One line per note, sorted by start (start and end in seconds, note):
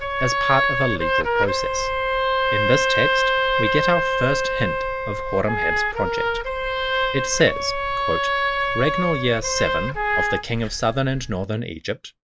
0.00 0.98 C#5
0.98 1.23 C5
1.24 1.46 A#4
1.46 5.43 C5
5.46 5.95 G#4
5.95 6.44 A#4
6.44 7.43 C5
7.46 9.42 C#5
9.42 9.92 C5
9.95 10.44 G#4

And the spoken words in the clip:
as part of a legal process. In this text, we get our first hint of Horemheb's project. It says, quote, Regnal year 7 of the king of southern and northern Egypt,